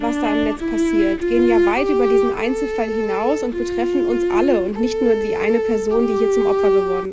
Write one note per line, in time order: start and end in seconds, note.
0.00 0.58 D4
0.59 1.18 E4
1.20 1.75 F4
1.75 2.34 G4
2.34 3.51 A4
3.52 4.70 F4
4.75 5.90 A4
5.90 7.05 G4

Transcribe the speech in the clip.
was da im Netz passiert, gehen ja weit über diesen Einzelfall hinaus und betreffen uns alle und nicht nur die eine Person, die hier zum Opfer geworden